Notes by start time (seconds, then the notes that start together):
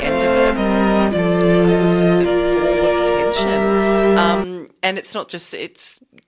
0.00 A3 C4 C5 F5
0.55 G3 A#4 D#5
1.10 F3 F4 D5
1.16 A4
1.68 D#5
2.23 A#3 A#4 D5
3.35 G3 G4 E5